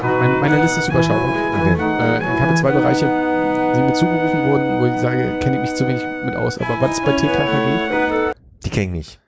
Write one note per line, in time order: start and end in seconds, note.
0.00 0.44 B2
0.00 0.88 D#4
0.00 0.45 F#4
0.00 0.45 B4
0.45 0.90 B3
0.45 7.02 B4
0.45 0.89 F#5
0.89 1.09 E3
0.89 1.77 E4
0.89 1.77 G#5
1.09 1.31 F#3
1.32 1.54 G#3
1.56 1.74 E3
1.74 1.95 A3
1.74 2.21 D#4
1.74 2.20 F#5
2.00 2.21 G#3
2.20 2.43 F#3
2.20 2.66 E4
2.20 2.63 G#5
2.43 2.64 E3
2.64 6.58 B3
2.64 6.58 D#4
2.64 6.60 F#5
6.58 7.88 E4
6.58 6.80 E4
6.58 7.47 G#5
6.80 7.02 D#4
7.02 7.24 C#4
7.02 7.90 C#5
7.24 7.46 B3
7.47 7.90 A3
7.47 8.33 F#5
7.88 8.33 B3
7.88 8.32 D#4
7.88 8.10 B4
8.10 8.32 A4